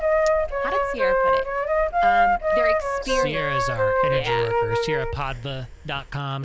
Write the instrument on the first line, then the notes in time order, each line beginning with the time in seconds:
flute
0.00 D#5
0.50 C#5
0.97 C5
1.44 C#5
1.66 D#5
1.92 F5
2.41 D#5
2.80 C#5
3.07 C5
3.32 C#5
3.76 C5
4.25 A#4